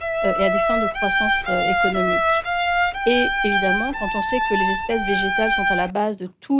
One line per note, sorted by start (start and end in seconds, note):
0.00 0.94 E5
0.94 1.43 G5
1.45 1.94 F5
1.94 2.43 E5
2.44 2.93 F5
2.93 3.92 G5
3.93 4.89 A5
4.89 5.87 G5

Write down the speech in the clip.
et à des fins de croissance économique. Et évidemment, quand on sait que les espèces végétales sont à la base de tous